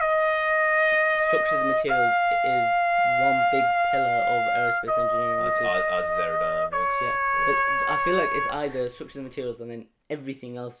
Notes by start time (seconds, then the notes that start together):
0.00 D#5
1.88 F5
4.87 D#5
6.71 C#5